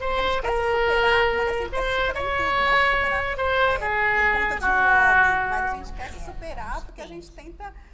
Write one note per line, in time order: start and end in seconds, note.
0.00 0.42 C5
0.43 1.68 A#4
1.72 2.14 C5
2.14 3.37 C#5
3.37 3.79 C5
3.80 4.60 G#4
4.60 5.85 F#4